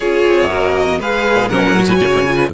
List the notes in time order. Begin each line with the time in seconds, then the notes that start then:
0.00 C#4 F4 G#4 C#5
0.26 C4
0.48 A#3 F#4 A#4
0.75 D#5
0.99 G#3 G#4 B4 F5
1.48 F#3 C#4 A#4 F#5
1.77 F#4
1.87 B4 G#5
1.96 C#3 C#5
2.27 F4
2.35 B4